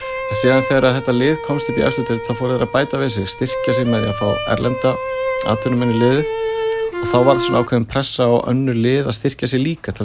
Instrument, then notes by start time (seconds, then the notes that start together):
violin
0.00 C5
0.75 A#4
3.46 C5
3.84 D5
4.61 C5
5.76 A#4
6.16 A4
6.92 F4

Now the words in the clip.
en síðan þegar að þetta lið komst upp í efstu deild þá fóru þeir að bæta við sig, styrkja sig með því að fá erlenda atvinnumenn í liðið og þá var það svona ákveðin pressa á önnu lið að styrkja sig líka til